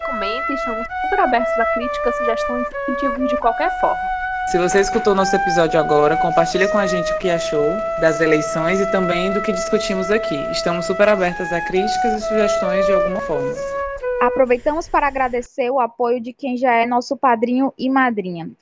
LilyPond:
\new Staff \with { instrumentName = "flute" } { \time 4/4 \tempo 4 = 133 e''2 fis''4 e''4 | d''2 cis''4 d''8 fis''8~ | fis''2.~ fis''8 g''8~ | g''8 fis''2 dis''4. |
e''1~ | e''1~ | e''4 gis''4 fis''4 e''4 | d''4 cis''8 b'8 cis''4 b'4 | }